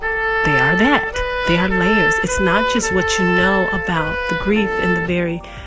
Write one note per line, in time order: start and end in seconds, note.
0.01 1.13 A4
1.13 1.69 B4
1.69 2.26 A4
2.27 2.81 B4
2.81 3.95 A4
3.95 4.52 B4
4.54 5.09 A4